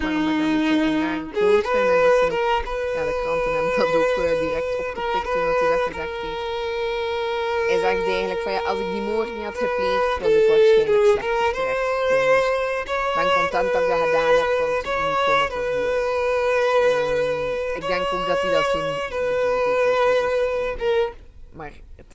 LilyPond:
\new Staff \with { instrumentName = "violin" } { \time 4/4 \tempo 4 = 91 dis'2 gis'8 b'4 ais'8 | b'2.~ b'8 ais'8 | b'4 ais'2.~ | ais'2~ ais'8 b'4 a'8~ |
a'8 gis'8 ais'8 c''2 cis''8~ | cis''8 b'2 cis''4 b'8~ | b'2. cis''4~ | cis''4 b'2~ b'8 ais'8 | }